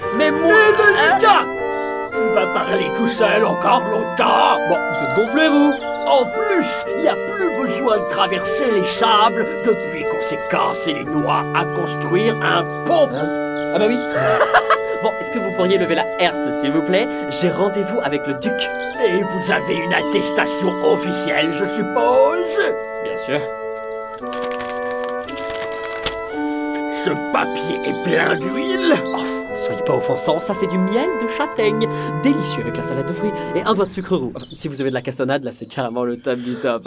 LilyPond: <<
  \new Staff \with { instrumentName = "trumpet" } { \time 4/4 \tempo 4 = 57 d''4 e''4 f''8 g''8 a''4 | g''8 f''8 g''8 f''4 e''4 d''8~ | d''8 e''2 d''4.~ | d''8 fis''4 e''2 fis''8~ |
fis''4. g''8 a''16 ais''16 b''16 ais''16 b''4 | fis''4 e''2 d''4 | e''4 fis''4 g''4 e''4~ | e''4 c''4 b'2 | }
  \new Staff \with { instrumentName = "horn" } { \time 4/4 ais'8 a'8 g'4 a'8 ais'8 c''4 | d''8 e''8 cis''8 d''4. cis''8 d''8~ | d''4. cis''4 a'4.~ | a'8 d''4 cis''4 e''4 d''8~ |
d''2 e''8 cis''8 d''4~ | d''4 cis''2 b'4 | a'2 g'4. a'8 | b'4 a'2 gis'4 | }
  \new Staff \with { instrumentName = "trombone" } { \time 4/4 g'8 f'8 e'8 d'8 c'4 f'8 e'8 | d'4 e'8 d'8 a'8 ais'8 a'16 g'16 f'8 | g'16 a'16 ais'4 a'8 g'8 fis'4.~ | fis'8 a'2.~ a'8~ |
a'4. b'8 a'2~ | a'2. fis'4 | e'4 d'2 c'4 | b4 e'4 f'4 e'8 d'8 | }
  \new Staff \with { instrumentName = "tuba" } { \time 4/4 g4 c'8 ais8 a8 g8 f4 | ais2 a8 g8 a8 ais8 | a8 g4 a4 d4.~ | d8 d'4 a4 cis'4 d'8~ |
d'8 cis'4 b8 cis'8 a8 d'4~ | d'4 a2 b4 | cis'4 d'4 b4 c'4 | gis4 a4 d4 e4 | }
>>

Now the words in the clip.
Mais moi... Putain Tu vas parler tout seul encore longtemps Bon, vous êtes gonflé, vous En plus, il n'y a plus besoin de traverser les sables depuis qu'on s'est cassé les noix à construire un pont. Hein? Ah bah oui Bon, est-ce que vous pourriez lever la herse, s'il vous plaît? J'ai rendez-vous avec le duc. Et vous avez une attestation officielle, je suppose? Bien sûr. Ce papier est plein d'huile Oh, soyez pas offensant, ça c'est du miel de châtaigne, délicieux avec la salade de fruits et un doigt de sucre roux. Si vous avez de la cassonade, là c'est carrément le top du top.